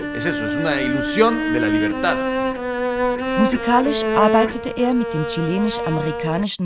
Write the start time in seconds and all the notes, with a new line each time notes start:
0.00 D4
1.27 D#4
1.91 C4
2.55 B3
3.19 C4
3.55 A#3
3.84 A3
4.49 A#3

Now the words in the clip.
Es eso, es una ilusión de la libertad. Musikalisch arbeitete er mit dem chilenisch-amerikanischen